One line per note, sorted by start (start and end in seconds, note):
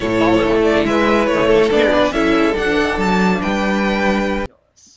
0.00 0.42 A2
0.00 1.69 E4
0.00 0.85 A4
0.00 0.60 C#5
0.42 0.84 A3
0.63 0.84 D5
0.84 1.27 G#3
0.84 1.47 B4
0.84 1.26 E5
1.26 1.70 A3
1.26 1.68 C#5
1.47 1.89 A4
1.69 2.11 B3
1.69 2.12 D4
1.69 2.12 D5
1.93 2.13 B4
2.11 2.54 C#4
2.11 2.54 E4
2.11 3.40 A4
2.11 2.55 E5
2.54 4.46 D4
2.54 2.97 D4
2.54 2.99 F#5
2.97 3.40 F#3
2.97 3.41 A5
3.41 4.46 G3
3.41 4.46 B4
3.41 4.46 G5